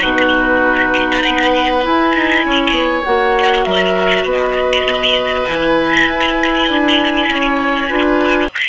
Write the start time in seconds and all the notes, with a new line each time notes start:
0.00 B2 D#4 F#4 B4
1.21 B3 B4 F#5
1.82 E4 G#5
2.15 D#4
2.45 C#4 C#5
2.70 B3
3.04 A#3 F#4 F#5
3.64 F#3 A#4 E5
4.24 B3 B4 D#5
4.84 B2
5.46 E3 E4 G#5
6.07 E4
6.69 D4
7.29 C#4 C#5
7.88 D4 F4 B4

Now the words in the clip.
este mundo que está decayendo y que ya no podemos hacer nada. Eso viene, hermano. Pero que Dios tenga misericordia de su pueblo